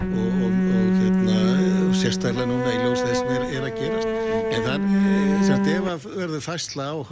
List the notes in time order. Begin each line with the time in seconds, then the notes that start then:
0.00 F#3
2.35 B3
3.53 A3
4.68 G3